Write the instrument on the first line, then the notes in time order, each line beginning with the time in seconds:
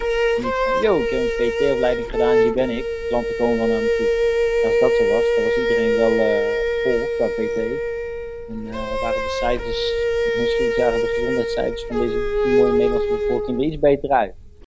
viola
0.00 A#4
0.42 C5
0.83 A#4
2.12 A4
2.58 A#4
8.72 C5
9.58 A#4
11.91 G#4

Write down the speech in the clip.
Niet van, yo, ik heb een PT-opleiding gedaan, hier ben ik. Klanten komen wel naar me toe. Als dat zo was, dan was iedereen wel eh, vol qua PT. En eh, waren de cijfers, misschien zagen de gezondheidscijfers van deze mooie Nederlandse bevolking er iets beter uit.